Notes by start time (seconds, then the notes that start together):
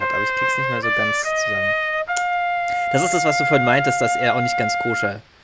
0.00 C5
0.82 D5
1.24 D#5
2.07 F5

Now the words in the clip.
hat. Aber ich krieg's nicht mehr so ganz zusammen. Das ist das, was du vorhin meintest, dass er auch nicht ganz koscher